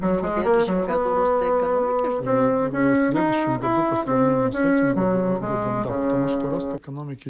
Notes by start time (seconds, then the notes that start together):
0.01 F#3
0.22 G#3
0.43 A#3
0.66 F#3
0.87 B3
2.25 C4
2.72 C#4
3.13 D#4
3.62 E4
4.06 C4
4.52 C#4
4.95 F#3
5.41 G#3
5.87 C#3